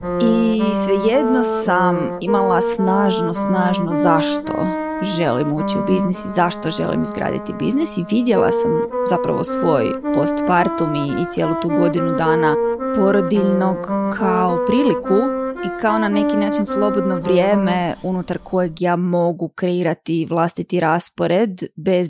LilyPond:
\new Staff \with { instrumentName = "bassoon" } { \time 4/4 \tempo 4 = 108 f4 g4 a4 f4 | ais4 a4 g4 d'4 | dis'2 g4 gis4~ | gis2. ais4 |
b4 c'4 d'4 e'4 | f'8 e'8 d'8 c'8 ais4 c'4 | f4 g8 a8 b4 c'4 | f'8 e'8 d'4 c'4 f8 g8 | }